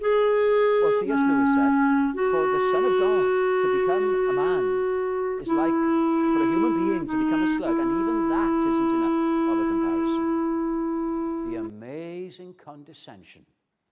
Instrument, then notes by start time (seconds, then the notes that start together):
clarinet
0.00 G#4
1.05 C#4
2.13 F#4
5.45 E4
7.05 D#4
7.62 E4